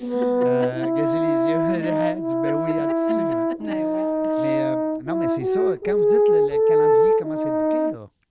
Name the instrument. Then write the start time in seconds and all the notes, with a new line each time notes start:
horn
0.00 B3
0.72 E4
1.78 D#4
2.13 E4
3.58 D#4
5.06 E4
5.39 F#4
5.82 G#4
6.50 A4
7.22 D#4